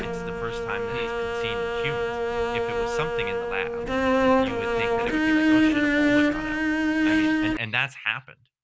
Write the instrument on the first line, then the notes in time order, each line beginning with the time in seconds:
cello
0.00 A#3
3.87 C4
4.46 A#3
5.10 D#4
5.71 D4
6.32 D#4